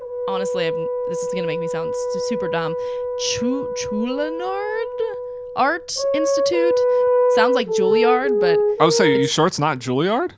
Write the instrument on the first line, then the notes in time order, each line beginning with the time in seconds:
horn
0.00 B4
5.96 C#5
6.52 B4
7.66 A4
8.21 G#4
8.77 A#4